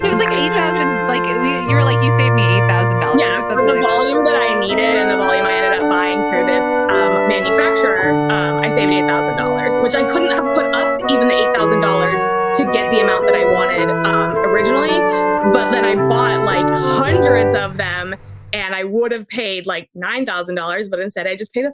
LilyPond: <<
  \new Staff \with { instrumentName = "trumpet" } { \time 4/4 \tempo 4 = 109 c''2. d''4~ | d''2~ d''8 c''4 d''8~ | d''8 e''8 fis''8 g''4 fis''4.~ | fis''8 e''2 fis''4.~ |
fis''2. e''4 | dis''4 cis''2 dis''4 | e''4 b'4 c''4 d''8 c''8 | b'4 a'2 g'4 | }
  \new Staff \with { instrumentName = "horn" } { \time 4/4 a'2. ais'4~ | ais'2~ ais'8 c''4 ais'8~ | ais'8 a'2. b'8~ | b'4. a'2~ a'8~ |
a'4 b'4 cis''2 | b'2 ais'4 b'4~ | b'4 a'8 gis'8 a'2 | g'2 fis'4 d'4 | }
  \new Staff \with { instrumentName = "trombone" } { \time 4/4 f'1~ | f'1~ | f'8 dis'4 e'4 d'4.~ | d'4. cis'4 d'4.~ |
d'2 cis'2 | fis'4 gis'4 fis'2 | b4 e'2 d'4~ | d'4 e'4 d'8 c'8 b4 | }
  \new Staff \with { instrumentName = "tuba" } { \time 4/4 f2. ais,4~ | ais,4. ais4 a4 ais8~ | ais8 c'4 cis'4 d'4 b8~ | b8 g4 a4 d4. |
d'4 b4 ais2 | b4 e4 fis4 b8 a8 | gis8 fis8 e4 a8 g8 fis4 | g4 c4 d4 g,4 | }
>>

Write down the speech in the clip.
It was like eight thousand. Like we, you were like, you saved me eight thousand dollars. yeah, for the volume that. I needed and the volume I ended up buying through this um, manufacturer, um, I saved eight thousand dollars, which I couldn't have put up even the eight thousand dollars to get the amount that I wanted um, originally. But then I bought like hundreds of them. And I would have paid like nine thousand dollars, but instead I just paid a